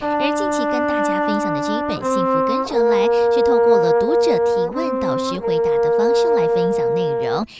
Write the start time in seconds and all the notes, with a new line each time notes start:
0.00 D4
2.00 C4
2.72 A#3
4.72 C4
5.38 A#3